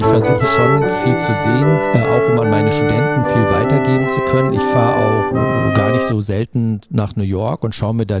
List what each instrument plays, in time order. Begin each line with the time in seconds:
0.00 tuba A2, trombone A3, horn C#4, trumpet E4
0.20 trombone B3, horn D4, trumpet F#5
0.39 tuba A3, trombone C#4, horn A4, trumpet E5
0.59 tuba G3
0.80 tuba F#3, trombone D4, trumpet F#5
1.00 tuba E3, horn G4
1.21 tuba D3, horn A4
1.44 horn F#4
1.60 tuba G3, horn B4, trumpet E5
2.00 tuba A3, trombone C#4, horn A4
2.41 tuba D3, trombone D4, trumpet F#5
3.22 tuba B3, horn G4, trumpet D5
3.62 tuba C4, trumpet E5
4.05 trombone C4
4.53 trombone D4, trumpet D5
4.93 tuba B3
5.30 tuba C4, trombone C4, trumpet D#5
5.73 trombone G4, horn C5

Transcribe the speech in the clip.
Ich versuche schon viel zu sehen, äh, auch um an meine Studenten viel weitergeben zu können. Ich fahre auch gar nicht so selten nach New York York und schaue mir da